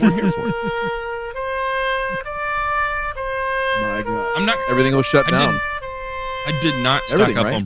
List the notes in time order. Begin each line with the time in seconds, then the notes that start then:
0.00 A#4
1.34 C5
2.24 D5
3.15 C5
4.04 A#4
4.48 C5
4.91 D5
5.80 C5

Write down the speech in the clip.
we're here for it. My God, I'm not. everything was shut I down. didn't. I did not stock Everything, up right? on